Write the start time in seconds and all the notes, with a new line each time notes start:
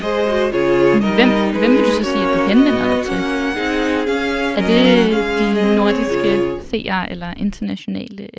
0.00 G#3 G#4 C5 D#5
0.28 F#4
0.51 C#3 F4 G#4 C#5
1.00 G3 D#4 A#4 D#5
1.53 G#3 G#4 B4
2.01 A#3 C#4 F#4 C#5
2.52 B3 D#5
3.05 A#3 C#4 F#5
3.53 C4 D#4 G#4
4.06 C#4 F5
4.56 F#3 A#4 D#5
4.84 F5
4.95 F#5
5.08 G#3 G#4 F5
5.54 C4 D#5
5.87 C#5
6.07 C#3 F4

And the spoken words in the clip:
Hvem, hvem vil du så sige, at du henvender dig til? Er det de nordiske seere eller internationale?